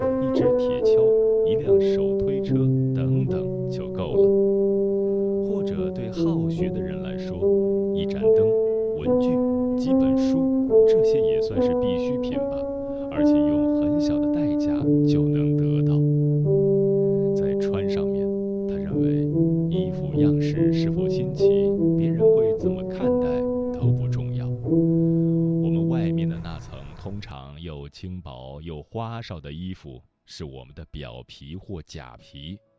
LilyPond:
\new Staff \with { instrumentName = "tuba" } { \time 4/4 \tempo 4 = 73 c'8 b8 a4 g4 c4 | fis4 g2 fis8 e8 | fis4 g4 a4 b4 | c'4 a4 b4 cis'4 |
d'2 d2 | g2. d8 e8 | fis8 d8 e8 fis8 g8 e8 a8 fis8 | b4 b,4 e2 | }